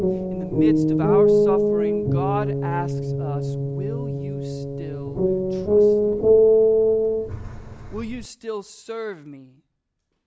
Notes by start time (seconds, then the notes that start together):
0.00 F#3
0.54 D#3
1.03 G#3
2.05 C#3
5.17 F#3
5.66 G#3
6.22 A3